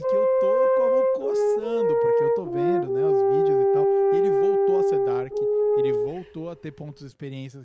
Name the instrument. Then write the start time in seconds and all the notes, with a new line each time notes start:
horn
0.00 C5
1.21 G#4
1.62 A#4
2.44 F4
2.85 G4
5.30 G#4